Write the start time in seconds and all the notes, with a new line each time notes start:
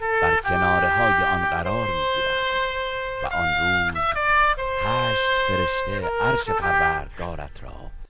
0.00 A4
0.43 G4
1.64 C5
3.30 F5
3.94 E5
4.14 D5
4.57 C5
6.02 A#4
6.46 A4
6.61 G4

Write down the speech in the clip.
بر کناره های آن قرار می گیرند و آن روز هشت فرشته عرش پروردگارت را